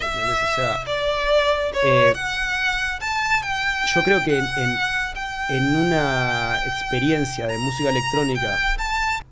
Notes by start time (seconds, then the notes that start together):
0.00 E5
0.86 D5
1.73 C#5
2.14 F#5
3.00 A5
3.42 G5
4.28 F#5
5.15 G5
7.48 A#5
8.34 G5
8.78 A5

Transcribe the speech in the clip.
¿entendés? O sea, eh, yo creo que en, en- en una experiencia de música electrónica,